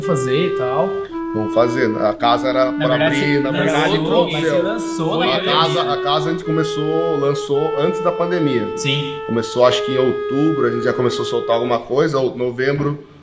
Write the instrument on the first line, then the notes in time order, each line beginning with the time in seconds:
clarinet
0.00 G4
1.08 E4
2.17 D4
4.30 E4
5.36 F#4
6.41 G#4
7.51 A4
9.63 G#4